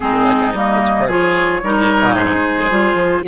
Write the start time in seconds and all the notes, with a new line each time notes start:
0.00 G#3 C4 D#4 G#4
0.53 G3 A#3 D#5
1.06 F3 F4 G#4 C#5
1.62 G3 D#4 A#4
2.14 G#3 G#4 C5
2.69 G3 F4
2.94 F3